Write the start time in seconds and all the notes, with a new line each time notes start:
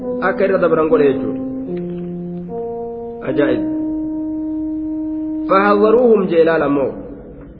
0.00 B3
0.88 C4
1.65 F3
2.48 A#3
3.27 D#4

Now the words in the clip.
akka irra dabran godhe jechuudha ajaa'ib fahadharuuhum jee ilaal ammoo